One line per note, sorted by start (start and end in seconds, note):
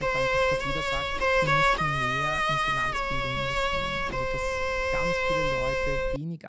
0.01 0.60 C5
0.60 1.19 C#5
1.20 1.47 C5
1.47 1.76 C#5
1.77 2.93 D#5
2.93 4.10 C#5
4.12 6.16 C5